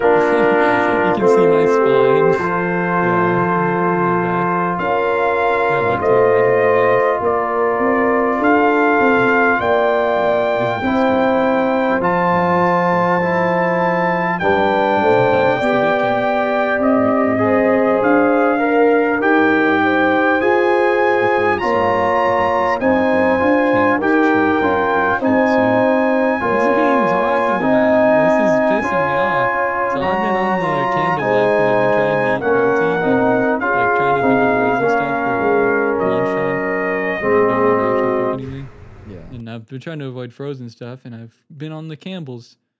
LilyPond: <<
  \new Staff \with { instrumentName = "trumpet" } { \time 4/4 \tempo 4 = 50 ais'4 c''2. | f''4 dis''4 d''4 f''4 | g''2 a''2 | g''2 dis''4 f''4 |
g''4 gis''4 ais''4 gis''4 | g''4 gis''2.~ | gis''4 ais''4 gis''4 fis''4 | f''2 dis''2 | }
  \new Staff \with { instrumentName = "horn" } { \time 4/4 f'4. g'8 a'2 | ais'4 c''4 ais'4 a'4 | d''4 c''2. | b'8 c''8 d''4. c''4 ais'8~ |
ais'8 c''4. cis''4 c''4 | ais'4 c''4 cis''4 dis''4 | cis''2 c''4 ais'4 | gis'4 ais'2 gis'8 fis'8 | }
  \new Staff \with { instrumentName = "trombone" } { \time 4/4 d'4 c'4 f'2~ | f'1~ | f'4 e'4 f'4 e'4 | d'4 g'4. gis'4 ais'8 |
g'4 gis'4 f'4 dis'8 f'8 | g'8 f'8 dis'4 f'4 dis'4 | f'4 fis'8 f'8 dis'4 cis'8 dis'8 | f'8 dis'8 cis'2 c'4 | }
  \new Staff \with { instrumentName = "tuba" } { \time 4/4 ais4 a4 f2 | cis'4 a4 ais8 c'8 d'8 c'8 | ais4 c'4 f2 | g8 a8 b4 c'4 d'4 |
dis'4 f'4 ais4 c'8 d'8 | dis'8 cis'8 c'4 ais4 c'4 | cis'4 fis4 gis4 ais8 c'8 | cis'8 c'8 ais8 gis8 fis4 gis4 | }
>>